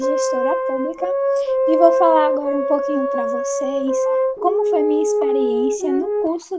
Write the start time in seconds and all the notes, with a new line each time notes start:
0.00 C5
0.98 C#5
1.45 C5
2.42 C#5
3.87 C5
4.37 G#4
5.79 F#4
6.02 G#4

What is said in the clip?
gestora pública e vou falar agora um pouquinho para vocês como foi minha experiência no curso